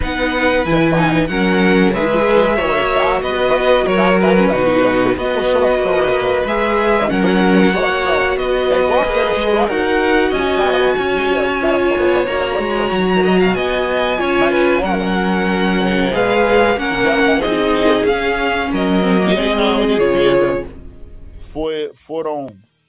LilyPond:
<<
  \new Staff \with { instrumentName = "violin" } { \time 4/4 \tempo 4 = 93 fis''4 gis''4 fis''4 e''4~ | e''4 dis''4 cis''8 b'4. | dis''2 e''4 fis''4~ | fis''4 dis''2 fis''4 |
gis''2. ais''4~ | ais''4 gis''2 fis''4~ | fis''4 f''4 fis''4 dis''4 | f''4 dis''2 cis''4 | }
  \new Staff \with { instrumentName = "violin" } { \time 4/4 b'2 ais'4 b'4 | cis''4 b'4 ais'4 fis'4 | b'2. ais'4 | cis''4 b'2 ais'4 |
dis''4 cis''2.~ | cis''8 dis''16 f''16 dis''4 cis''8 b'8 ais'4~ | ais'4 b'4 ais'4 gis'4~ | gis'4 ais'4 gis'2 | }
  \new Staff \with { instrumentName = "viola" } { \time 4/4 dis'4 e'8 dis'8 cis'4 gis'4 | fis'2~ fis'8. cis'16 dis'4 | fis'2 gis'4 cis'4 | fis'2 gis'4 fis'4~ |
fis'2 f'4 fis'4~ | fis'2 f'4 cis'4~ | cis'4 gis'4 cis'4 dis'4 | cis'4. c'16 ais16 c'4 f'4 | }
  \new Staff \with { instrumentName = "cello" } { \time 4/4 b4 e4 fis4 gis4 | ais4 b4 fis4 b,4 | b4 ais4 gis4 fis4 | ais4 b4 ais8 gis8 dis'4 |
cis'8 b8 cis'4. b8 ais8 gis8 | fis4 b4 cis'4 fis4~ | fis4 gis4 ais4 c'4 | cis'4 fis4 gis4 cis4 | }
>>